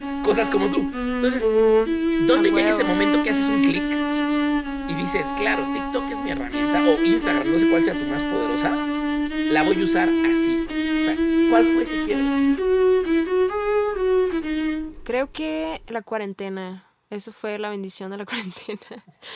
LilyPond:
\new Staff \with { instrumentName = "viola" } { \time 4/4 \tempo 4 = 129 cis'2 b4 a4 | e'2 d'4 cis'4 | d'2 cis'2~ | cis'2 d'4 e'8 d'8 |
e'4 d'2. | dis'4 e'2 dis'4 | e'4. dis'8 cis'4 fis'4 | e'8 fis'8 gis'4 fis'8. e'16 dis'4 | }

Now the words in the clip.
cosas como tú. Entonces, ¿dónde llega ese momento que haces un clic y dices, claro, TikTok es mi herramienta o Instagram, no sé cuál sea tu más poderosa, la voy a usar así? O sea, ¿cuál fue ese quiebre? Creo que la cuarentena, eso fue la bendición de la cuarentena.